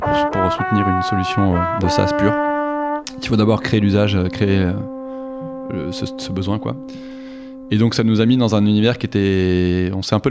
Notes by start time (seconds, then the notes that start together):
0.02 D4
0.32 E4
0.58 F#4
1.52 E4
1.84 D4
3.02 C4